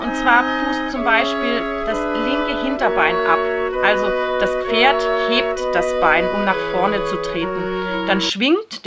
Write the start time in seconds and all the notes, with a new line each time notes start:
0.00 C4 D#4 D#5 G#5
0.92 C#4 G#4 C#5 E5
1.89 D4 B4
2.76 A#3 F#4 C#5
3.71 B3 B4 D#5
4.63 A#3 C#5 E5
5.55 B3 B4 D#5
6.48 E3 G#4 C#5
7.38 F#3 F#4 A#4
7.88 E4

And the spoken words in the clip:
und zwar fußt zum Beispiel das linke Hinterbein ab. Also das Pferd hebt das Bein, um nach vorne zu treten. Dann schwingt